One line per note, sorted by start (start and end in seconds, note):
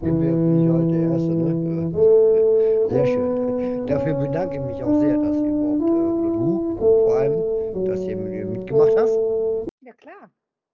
0.02 1.92 E3
1.92 2.89 A3
2.91 3.88 B3
3.89 4.84 C#4
4.84 5.79 D4
5.79 6.76 E4
6.80 7.73 A3
7.73 8.70 F#3
8.70 9.67 A3